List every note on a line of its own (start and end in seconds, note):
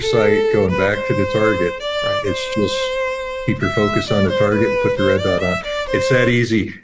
0.01 0.68 A4
0.68 0.90 B4
0.92 1.80 C5
1.80 2.24 D5
2.24 3.59 C5
3.60 4.05 E5
4.07 4.28 D5
4.28 4.51 C5
4.51 4.96 B4
4.96 5.18 C5
5.18 5.40 D5
5.40 5.62 E5
5.64 5.86 D5
5.86 6.31 C5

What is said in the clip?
sight, going back to the target. Right. It's just keep your focus on the target and put the red dot on. It's that easy.